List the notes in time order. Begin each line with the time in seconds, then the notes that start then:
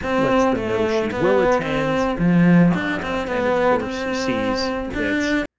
0.02 C4
0.56 A3
1.11 B3
1.62 C4
2.18 F3
2.74 D4
3.02 C4
3.27 B3
3.80 C4
4.93 D4